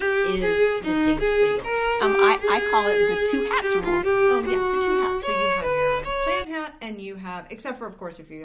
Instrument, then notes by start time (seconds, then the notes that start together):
violin
0.00 G4
0.41 G#4
0.83 D#4
1.19 G#4
1.64 A#4
2.01 G4
2.40 G#4
3.62 G4
3.84 F4
4.04 G4
4.46 F#4
5.22 C#5
5.62 B4
6.04 C#5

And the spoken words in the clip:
is distinct legally. Um, I, I call it the two hats rule. Oh yeah, the two hats. So you have your plan hat, and you have, except for of course if you